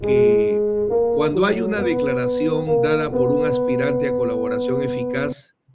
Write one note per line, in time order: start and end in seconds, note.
0.01 0.89 G#3
0.89 1.33 A#3
1.33 1.77 F#3
1.77 2.66 B3
2.66 3.11 A#3
3.12 5.33 B3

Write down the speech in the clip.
que cuando hay una declaración dada por un aspirante a colaboración eficaz,